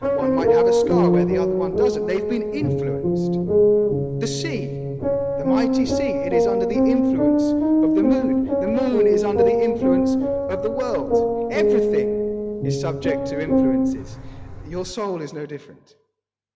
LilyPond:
\new Staff \with { instrumentName = "tuba" } { \time 4/4 \tempo 4 = 138 cis'8 c'8 ais4 f4 fis4 | gis2 cis4 f4 | gis4 cis2~ cis8 cis'8~ | cis'8 c'4 cis'4 ais4 c'8~ |
c'8 d'4 dis'4 c'4 cis'8~ | cis'8 gis4 ais4 c'4 cis'8~ | cis'4. ais4 gis4.~ | gis4 cis4 cis'4 c'4 | }